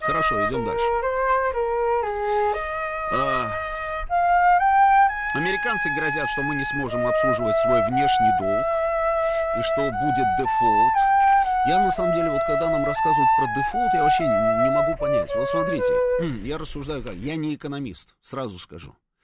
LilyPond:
\new Staff \with { instrumentName = "flute" } { \time 4/4 \tempo 4 = 118 dis''4 ais'4 c''4 ais'4 | gis'4 dis''2. | f''4 g''4 gis''2~ | gis''4. dis''4 e''4 fis''8~ |
fis''8 e''2. fis''8~ | fis''8 a''4 g''4 fis''4 e''8~ | e''4. a''4 gis''8 fis''4 | e''4. d''8 cis''4 b'4 | }